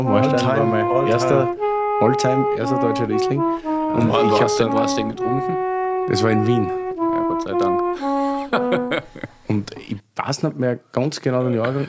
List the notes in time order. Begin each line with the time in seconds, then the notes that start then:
0.00 C4
0.52 F4
1.56 G#4
2.58 C#4
3.07 F#4
3.33 E4
3.61 D#4
4.10 G#4
4.61 C#4
5.14 F#4
6.93 E4
7.47 F4
7.96 C#4
8.48 B3